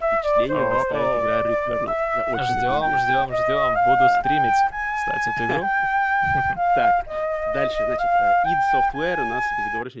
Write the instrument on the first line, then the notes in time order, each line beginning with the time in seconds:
flute
0.00 E5
0.23 D5
0.48 C5
0.93 D5
1.86 E5
2.33 F#5
2.80 G5
3.29 D#5
3.75 F5
4.23 G5
4.71 G#5
5.61 G5
6.55 F5
7.06 D#5
7.98 F5
8.44 G5
8.93 G#5